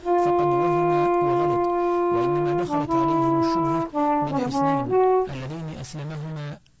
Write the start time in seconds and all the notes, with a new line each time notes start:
0.00 F4
2.65 D4
2.85 E4
3.90 D4
4.29 C#4
4.38 B3
4.49 C#4
4.86 F#4